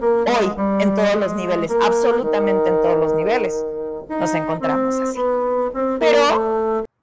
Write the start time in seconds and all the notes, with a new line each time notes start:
0.00 A#3
0.26 G#3
0.56 G3
1.10 G#3
1.68 A#3
2.21 D#3
4.08 D#4
4.60 C4
5.14 B3
5.73 C4
5.99 A#3
6.27 A3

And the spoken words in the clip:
Hoy, en todos los niveles, absolutamente en todos los niveles, nos encontramos así. Pero,